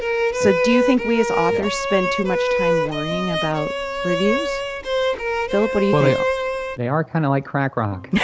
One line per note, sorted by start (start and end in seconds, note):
0.00 0.32 A#4
0.32 0.97 B4
0.97 1.62 A#4
1.62 2.24 C#5
2.24 2.89 B4
2.91 3.54 D#5
3.54 4.83 C#5
4.84 5.16 C5
5.18 5.48 A#4
5.48 6.77 C5